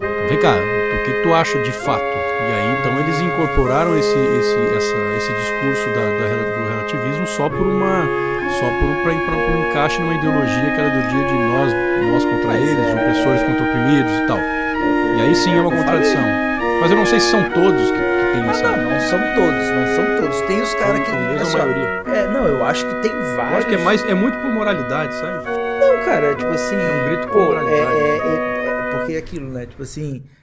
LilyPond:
<<
  \new Staff \with { instrumentName = "trumpet" } { \time 4/4 \tempo 4 = 66 dis''2 f''2 | dis''1~ | dis''16 cis''4 gis''2~ gis''8.~ | gis''4~ gis''16 ais''4 g''4. gis''16~ |
gis''16 ais''4 gis''4 ais''8 gis''8 fis''8.~ | fis''8. gis''16 fis''4~ fis''16 e''4.~ e''16~ | e''16 dis''2.~ dis''8. | fis''8 e''8 dis''4 cis''4 dis''4 | }
  \new Staff \with { instrumentName = "trumpet" } { \time 4/4 c''2 cis''2 | c''1~ | c''16 gis'4 cis''2 dis''8.~ | dis''16 cis''8 b'8 ais'2~ ais'8.~ |
ais'4~ ais'16 dis''4 d''4 ais'8.~ | ais'16 dis''2 cis''4 b'16 ais'8~ | ais'16 b'2.~ b'8. | cis''4 b'4 cis''4. b'8 | }
  \new Staff \with { instrumentName = "viola" } { \time 4/4 gis'1~ | gis'1~ | gis'16 f'2. dis'8.~ | dis'16 f'2 dis'4.~ dis'16~ |
dis'16 f'4 dis'4 f'4 fis'8 f'16~ | f'16 dis'4 gis'2 fis'8.~ | fis'1~ | fis'1 | }
  \new Staff \with { instrumentName = "tuba" } { \time 4/4 gis2 cis'4 cis4 | gis1~ | gis16 cis4 cis'4 ais4 c'8.~ | c'16 cis'4 d'4 dis'4.~ dis'16~ |
dis'16 d'4 c'4 ais4 dis'8 cis'16~ | cis'16 b4 c'4 cis'4 fis8.~ | fis16 b2.~ b8. | ais4 b4 ais4 b4 | }
>>